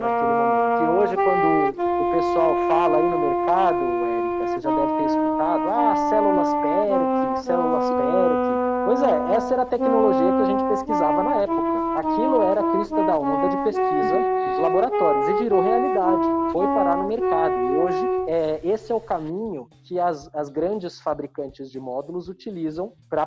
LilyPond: \new Staff \with { instrumentName = "saxophone" } { \time 4/4 \tempo 4 = 105 ais2 g'4 f'4~ | f'1 | dis'2 d'2 | c'4 b2.~ |
b4 c'2 d'4 | e'4 dis'4 e'8 dis'8 cis'4 | fis'2 gis'4 fis'4 | e'4 cis'4 fis'2 | }